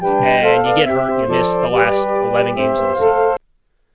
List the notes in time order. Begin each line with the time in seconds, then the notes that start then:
0.00 G3 D4 B4 G5
0.41 A3 A4 C5 F5
0.62 B3 D5
0.83 C4 G4 E5
1.08 C5
1.26 F3 A4 D5
1.69 G3 G4 B4
2.55 C4 C5 E5
2.76 B3
2.94 A3 A4 F5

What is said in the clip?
and you get hurt and you miss the last 11 games of the season.